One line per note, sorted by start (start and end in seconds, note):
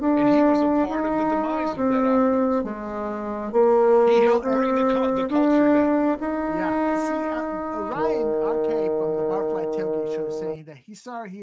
0.00 0.88 D4
0.88 1.76 D#4
1.76 2.64 C4
2.64 3.52 G#3
3.52 4.40 A#3
4.42 5.29 C4
5.29 6.17 D4
6.20 7.95 D#4
7.95 10.56 D#3